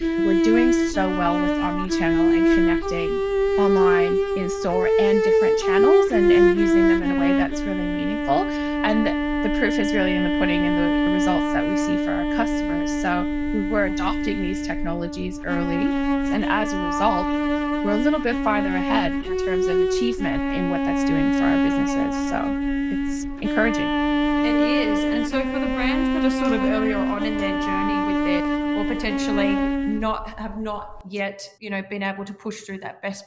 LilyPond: \new Staff \with { instrumentName = "viola" } { \time 4/4 \tempo 4 = 64 e'4 d'4 e'4 g'4~ | g'4 a'4 g'8 f'8 e'8 cis'8 | d'1~ | d'1~ |
d'8 cis'4 d'2 cis'8~ | cis'8 fis'4 cis'2~ cis'8~ | cis'4 d'2 c'4~ | c'4 d'2 cis'4 | }